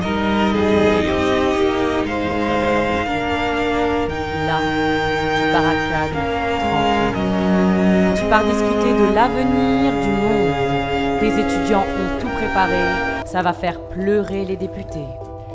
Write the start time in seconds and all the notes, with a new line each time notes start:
0.00 G3 D#4 A#4 D#5
0.53 G#4
1.04 C4 G4
1.55 A#3
2.04 G#3 C5 F5
3.06 A#3 D4 A#4
4.07 D#3 D#4 G5
6.13 A#3 C#4 F5
6.61 G#3
7.14 F#3 D#5
8.18 G#3 C4 G#4
9.15 C#3 C#4 F5
11.21 C#4
12.21 A#3 A#4 G5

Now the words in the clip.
C'est un type brillant. Ça peut toujours servir à la bonne cause. Là, tu pars à Cannes tranquille. Tu pars discuter de l'avenir du monde. Tes étudiants ont tout préparé. Ça va faire pleurer les députés.